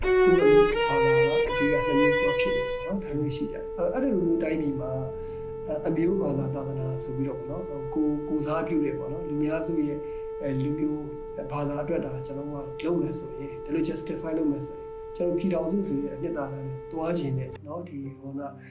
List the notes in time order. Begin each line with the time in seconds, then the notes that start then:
0.03 F#4
0.38 G#4
0.73 A#4
1.48 B4
2.91 A4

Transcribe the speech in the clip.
ကိုယ်ကဘာသာကအဓိကနှစ်မျိုးသွားဖြစ်နေတာပေါ့နော်ဒါမျိုးရှိကြတယ်အဲ့အဲ့ဒီလိုမျိုးတိုင်းပြည်မှာအမျိုးဘာသာသာသနာဆိုပြီးတော့ပေါ့နော်ကိုကိုစားပြုတယ်ပေါ့နော်လူများစုရဲ့အဲလူမျိုးဘာသာအတွက်ဒါကျွန်တော် ကလုံးမယ်ဆိုရင်ဒီလို justify လုပ်မယ်ဆိုရင်ကျွန်တော်ပြည်တော်စုဆိုတဲ့အနှစ်သာရနဲ့တွားခြင်းနဲ့เนาะဒီဟိုက